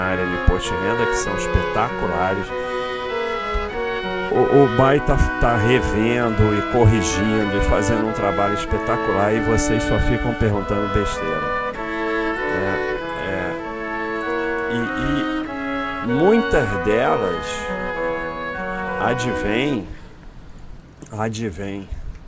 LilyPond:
<<
  \new Staff \with { instrumentName = "oboe" } { \time 4/4 \tempo 4 = 97 cis''1 | dis''4 e''4 fis''4 dis''4 | b'2 e''4 fis''4~ | fis''4 e''4 cis''4 fis''4~ |
fis''4 e''4 d''4 cis''4 | b'2 cis''2 | dis''4 e''4 fis''4 dis''4~ | dis''4 cis''4. b'4. | }
  \new Staff \with { instrumentName = "oboe" } { \time 4/4 gis'4 ais'4 b'4 ais'4 | b'2 cis''8 ais'8 b'4 | fis'2 b'4 cis''4 | b'8 a'8 gis'4 a'2~ |
a'4 b'2 a'4~ | a'4 gis'4 a'4 fis'4~ | fis'4 gis'4 fis'2 | gis'2 fis'2 | }
  \new Staff \with { instrumentName = "cello" } { \time 4/4 f'4. fis'8 gis'4 fis'4~ | fis'4 gis'4 fis'2 | dis'2 e'4. d'16 cis'16 | d'4 e'2 d'4~ |
d'4 b2 e'4 | fis'4 e'2. | dis'4 cis'2 b4~ | b2 ais4 dis'4 | }
  \new Staff \with { instrumentName = "bassoon" } { \time 4/4 cis'8 c'8 ais4 f4 fis4 | b4 ais8 gis8 ais8 fis8 b4 | b,4 a4 gis4 a4 | b4 e4 a4 d'4~ |
d'4 gis2 a4 | d4 e4 a4 ais4 | c'4 cis'4 ais4 b8 ais8 | gis8 fis8 e4 fis4 b,4 | }
>>